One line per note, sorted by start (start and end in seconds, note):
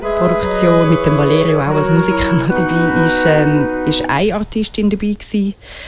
0.00 0.41 G#3
0.00 1.65 G#4
0.00 1.64 B4
0.00 0.43 E5
0.41 0.83 F#3
0.41 0.84 D#5
0.84 1.65 E3
0.84 2.47 C#5
1.65 2.47 F#3
1.65 2.06 F#4
1.65 2.48 A#4
2.06 2.47 E4
2.47 4.13 B2
2.47 4.16 D#4
2.47 4.12 F#4
2.47 4.11 B4